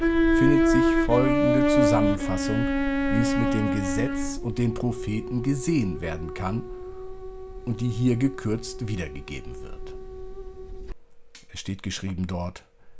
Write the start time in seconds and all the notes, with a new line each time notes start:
0.00 E4
1.09 D4
2.18 C#4
4.36 F#4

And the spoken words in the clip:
findet sich folgende Zusammenfassung, wie es mit dem Gesetz und den Propheten gesehen werden kann und die hier gekürzt wiedergegeben wird. Es steht geschrieben dort,